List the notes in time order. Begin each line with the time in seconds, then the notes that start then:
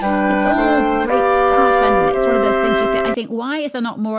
0.00 G3 D4 B4 G5
0.56 A3 C5
1.06 B3 G4 D5 F5
2.12 C4 C5 E5